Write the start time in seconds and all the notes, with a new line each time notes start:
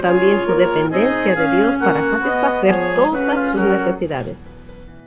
0.00 C#3 F4 G#4 C#5
0.45 A#3 A#4
0.89 C4 D#4 G#4 D#5
1.34 C#4 F5
1.78 A#3 F#4 F#5
2.20 B3 D#5
2.66 F3 G#4 C#5
2.90 G#3
3.10 C#3 C#4 F#4 B4
3.34 F4
3.55 F#3 F#4 A#4